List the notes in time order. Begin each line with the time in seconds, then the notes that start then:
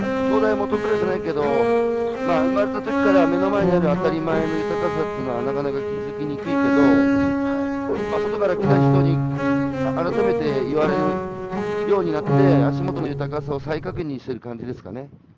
0.00 C4
0.72 G#3
1.46 A#3
2.15 C4
2.86 C#4
3.59 F3
3.94 F#3
4.33 G#3
6.45 C#4
7.96 G#3
8.64 C#3
9.36 C#4
9.72 C4
10.12 A#3
10.45 G#3
10.84 F#3
11.56 G#3
12.27 C#3